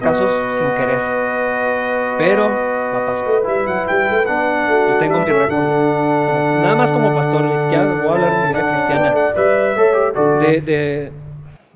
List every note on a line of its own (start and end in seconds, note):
0.00 3.25 B3
0.00 3.43 F#4
0.00 4.68 B4
0.00 3.45 D#5
3.25 3.46 A3
3.43 3.66 G3
3.43 4.24 E4
3.43 3.66 E5
3.66 3.86 F#3
3.66 3.86 F#5
3.87 4.09 G3
3.87 4.25 G5
4.09 4.28 A3
4.25 4.67 B3
4.25 5.28 D4
4.25 5.06 F#5
4.67 5.05 A3
4.67 5.10 F#4
5.05 5.25 G3
5.05 5.28 B4
5.05 5.49 E5
5.27 5.48 A3
5.27 5.49 C#4
5.27 8.93 A4
5.48 7.71 D3
5.48 8.11 D4
5.48 8.13 F#5
7.72 8.11 D4
8.11 8.52 C#4
8.11 8.51 E4
8.11 8.54 A5
8.51 9.32 D4
8.51 8.72 D4
8.51 8.94 F#5
8.72 8.93 C#4
8.94 9.12 B3
8.94 9.75 D5
8.94 9.14 G5
9.12 9.33 A3
9.12 9.35 F#5
9.35 9.75 G3
9.35 9.75 B4
9.35 10.15 E5
9.75 10.15 A3
9.75 9.93 A4
9.75 10.14 C#5
9.93 10.13 G4
10.14 10.56 D3
10.14 10.54 F#4
10.14 10.55 A4
10.14 10.55 D5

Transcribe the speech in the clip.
casos sin querer, pero va a pasar. Yo tengo mi récord ya, como, nada más como pastor, ni siquiera voy a hablar de mi vida cristiana. De,